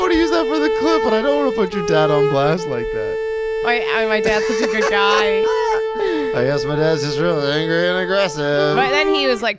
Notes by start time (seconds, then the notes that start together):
0.00 A4
1.70 G#4
2.56 A4
8.54 G4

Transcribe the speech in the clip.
want to use that for the clip, but I don't want to put your dad on blast like that. I, I, my dad's such a good guy. I guess my dad's just real angry and aggressive. But then he was like